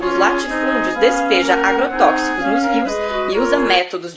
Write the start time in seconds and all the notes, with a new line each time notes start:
0.00 C#4 F4 G#4 C#5
0.47 C4 D#4 D#5
0.93 B3 C#4 F5
1.41 A#3 A#4 F#5
1.89 C4 D#4 G#4
2.38 C#4 F5
2.62 A#4
2.84 G#3 G#4 B4 D#5
3.10 F#4
3.31 A#3 F4 A#4 C#5
3.56 G#4